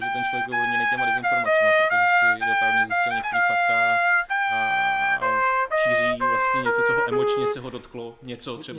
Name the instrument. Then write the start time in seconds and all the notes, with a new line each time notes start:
trumpet
0.00 G5
0.51 G#5
0.97 G5
1.23 F5
1.45 D#5
1.89 F5
2.39 G5
2.89 F5
3.10 G5
3.23 G#5
3.32 F5
4.28 G5
5.20 C5
5.70 D#5
6.20 C5
6.64 A#4
7.11 G#4